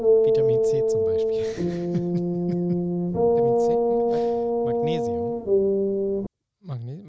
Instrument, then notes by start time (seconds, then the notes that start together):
tuba
0.00 A3
1.58 F3
3.14 A#3
5.46 G3